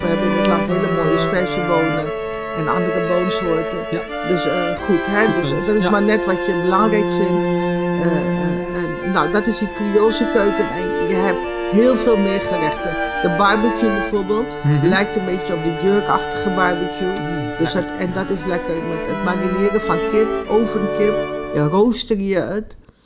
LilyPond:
<<
  \new Staff \with { instrumentName = "violin" } { \time 4/4 \tempo 4 = 88 d''4 e''4 f''4 e''4~ | e''2 f''4 g''4 | a''1~ | a''4~ a''16 g''8 a''2~ a''16~ |
a''4.~ a''16 ais''8 a''8 g''4 a''16~ | a''16 g''8 fis''2.~ fis''16~ | fis''1 | e''2 d''2 | }
  \new Staff \with { instrumentName = "violin" } { \time 4/4 b'4 cis''4 d''4 cis''4~ | cis''2 d''4 c''4~ | c''1~ | c''2~ c''8. e''4 a'16~ |
a'8. d''2. cis''16~ | cis''8. a'2.~ a'16~ | a'2. b'4~ | b'4 a'8 g'8 fis'2 | }
  \new Staff \with { instrumentName = "viola" } { \time 4/4 d'4 g'4 a'2~ | a'2. g'4 | f'1~ | f'2~ f'8. e'4 f'16~ |
f'2~ f'8. e'8 d'8 e'16~ | e'8. d'2.~ d'16~ | d'1~ | d'4 cis'4 a2 | }
  \new Staff \with { instrumentName = "cello" } { \time 4/4 g4 e4 d4 a4~ | a2 d'4 e'4 | f'2 f2~ | f8. f'4. e'8 d'8 cis'8 d'16~ |
d'16 c'8 ais8 a8 ais8 a8 ais4 a16~ | a8. d2.~ d16~ | d4 d'4. cis'8 b8 a8 | g4 a4 d2 | }
>>